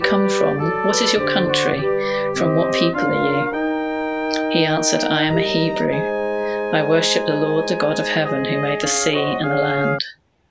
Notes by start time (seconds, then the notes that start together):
0.00 G3 G4 B4 D5
0.57 F#3 A4
0.89 B4
1.17 D3 G4 C5
1.48 F#4
1.76 G3 G4 B4
2.34 C4 C5 D#5
2.93 D4 F4 A#4 F5
3.52 D#4 G5
5.28 G3 A#5
5.87 G#3 C5 G#5
8.24 G#4 D#5
8.82 C#4 C#5 F5
9.12 F#4 C5 D#5
9.40 G#4 C#5 F5